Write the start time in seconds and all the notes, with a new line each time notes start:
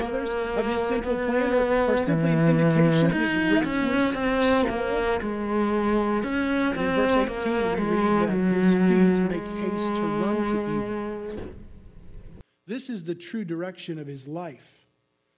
0.00 A#3
1.03 B3
2.06 E3
3.12 D#4
3.63 C#4
4.14 C4
4.68 A#3
5.21 G#3
6.23 C#4
6.75 C4
7.27 A#3
7.77 G#3
8.28 F#3
9.30 G#3